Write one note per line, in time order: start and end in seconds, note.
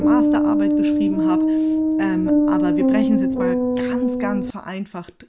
0.00 1.11 D4
1.11 2.24 D#4
2.25 2.78 D4
2.78 3.34 C4
3.35 4.48 B3